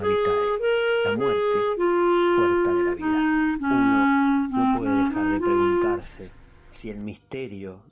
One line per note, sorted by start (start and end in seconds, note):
0.00 0.59 G#4
0.59 1.17 A#4
1.17 1.76 G#4
1.76 2.96 F4
2.97 3.57 D#4
3.58 4.48 C#4
4.48 4.78 C4
4.80 5.10 C#4
5.10 5.38 D#4
5.38 5.98 F4